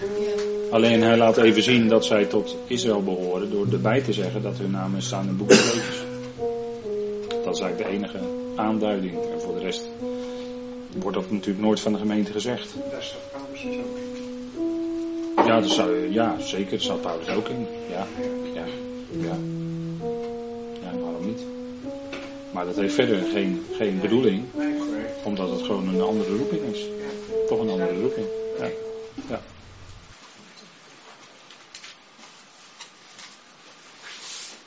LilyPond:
\new Staff \with { instrumentName = "tuba" } { \time 4/4 \tempo 4 = 66 gis4 ais4 b4 fis4 | b,2 b4 ais8 gis8 | ais4 b4 ais4 b4 | fis4 gis4 cis'4 b4 |
e'4 dis'4 cis'8 b8 ais4 | b4 e4 ais4 b4 | cis'4 d'8 e'8 fis'4 d'8 cis'8 | b8 a8 gis4 a2 | }